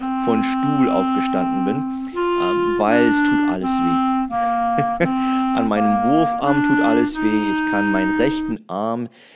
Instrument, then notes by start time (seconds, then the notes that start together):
clarinet
0.00 C4
2.13 F4
2.85 D4
3.59 C4
4.28 A#3
5.00 C4
5.71 A#3
6.42 D4
7.11 D#4